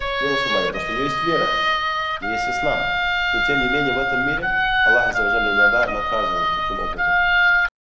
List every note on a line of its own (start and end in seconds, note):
0.00 0.73 C#5
0.73 2.20 D#5
2.21 4.41 F5
4.41 5.14 F#5
5.14 5.87 F5
5.87 6.96 D#5
6.97 7.69 F5